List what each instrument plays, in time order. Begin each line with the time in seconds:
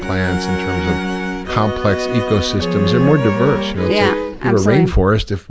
0.00 cello F#3, viola C#4, violin A#4 F#5
1.45 cello B3, viola B3, violin F#4 D#5
2.59 cello F3, violin G#4 C#5
3.16 cello G3, viola A#3, violin A#4
3.74 cello G#3, viola D#4, violin G#4 B4